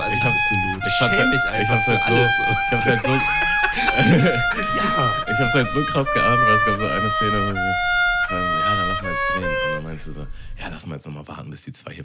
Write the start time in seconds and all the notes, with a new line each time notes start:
0.00 G#5
0.80 F5
1.52 G5
3.03 G#5
3.76 G5
4.17 F5
4.55 D#5
5.25 F5
5.62 D#5
6.05 D5
6.78 D#5
7.54 F5
8.27 D#5
9.03 C#5
9.42 C5